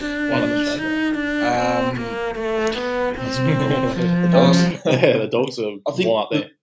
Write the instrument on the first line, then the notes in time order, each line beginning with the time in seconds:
cello
0.00 D4
0.78 D#4
1.14 D4
1.55 C4
1.96 A#3
2.35 A3
2.73 B3
3.17 C4
3.95 F3